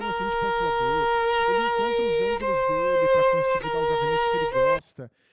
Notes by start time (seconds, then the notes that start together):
0.00 A#4
2.40 C5
3.62 A#4
4.52 C5